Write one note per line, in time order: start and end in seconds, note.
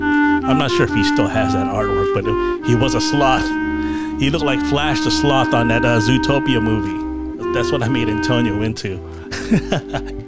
0.00 0.41 D4
0.41 0.63 C4
0.66 0.87 F4
0.87 1.29 D4
1.29 1.73 C4
1.76 2.20 G4
2.21 2.58 F4
2.58 4.32 D#4
4.35 4.78 D4
4.78 7.38 D#4
7.38 7.81 F4
7.83 8.70 D#4